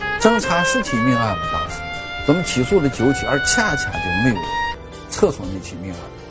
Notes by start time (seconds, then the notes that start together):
0.00 G#4
0.19 A#4
0.42 C5
0.86 C#5
1.27 D#5
1.69 F5
2.98 F#5
3.91 G#5
4.34 A#5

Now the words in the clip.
侦查十起命案了，当时。怎么起诉了九起，而恰恰就没有厕所那起命案？